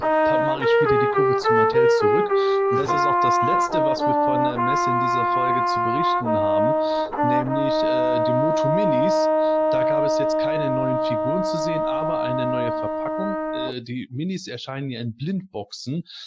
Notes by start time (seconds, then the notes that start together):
0.02 D#4
0.60 A#4
0.85 G#4
1.13 G4
1.44 A4
1.72 A#4
2.00 G#4
2.29 G4
2.87 F4
3.70 D#4
3.98 D4
4.56 F4
6.24 D#4
7.16 D4
7.46 D#4